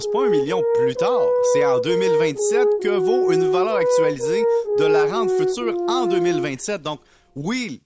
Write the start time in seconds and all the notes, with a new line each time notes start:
0.00 G#4
0.47 A#4
0.95 B4
1.85 A#4
2.35 G#4
2.78 F#4
3.69 B4
4.19 A#4
4.64 G#4
5.11 F#4
5.60 F4